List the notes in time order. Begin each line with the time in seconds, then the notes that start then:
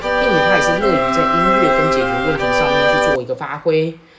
0.00 B3 G4 D5 G5
0.80 C4 C5 E5
1.98 F5
2.38 B3 D5 G5